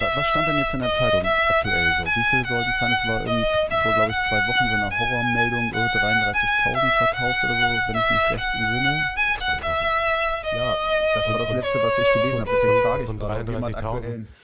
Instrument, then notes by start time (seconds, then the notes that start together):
violin
0.00 E5
0.82 D#5
1.23 E5
1.64 F#5
2.05 G#5
2.44 F#5
3.26 D#5
3.70 E5
4.08 F#5
4.90 G#5
5.73 F#5
6.33 G#5
6.74 E5
7.13 F#5
7.94 E5
8.37 F#5
9.16 G#5
9.40 F#5
9.62 E5
10.43 D#5
11.62 C#5
12.45 B4